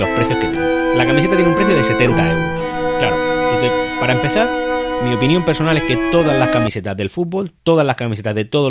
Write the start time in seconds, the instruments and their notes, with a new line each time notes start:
0.00 double bass C4, viola E4, flute A4, violin E5
0.29 violin F#5
0.53 double bass B3, flute B4, violin G5
1.04 double bass C4, flute C5
1.28 double bass B3
1.54 double bass A3, violin F#5
2.06 double bass E3, flute B4, violin G5
2.58 double bass B3, viola D#4, violin F#5
5.65 viola E4, double bass E4, violin G#5
5.91 flute C#5
6.17 double bass C4, viola D#4, flute D#5